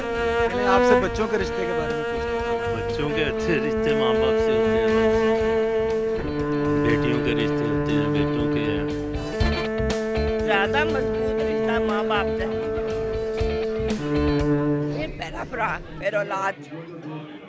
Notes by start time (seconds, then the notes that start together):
0.00 A#3
0.50 B3
1.03 A#3
3.08 A3
6.22 D3
9.32 A3
13.97 D3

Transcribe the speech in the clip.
چلیں آپ سے بچوں کے رشتے کے بارے میں پوچھتے بچوں کے اچھے رشتے ماں باپ سے ہوتے ہیں بس۔ بیٹیوں کے رشتے ہوتے ہیں بیٹوں کے ہیں۔ زیادہ مضبوط رشتہ ماں باپ سے۔ پھر میرا برا اولاد۔